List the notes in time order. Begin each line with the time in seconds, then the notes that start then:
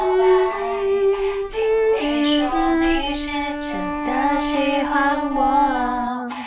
0.00 F#4
0.51 G4
1.53 A4
2.00 D4
2.52 E4
3.05 D4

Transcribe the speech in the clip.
白，听你说你是真的喜欢我，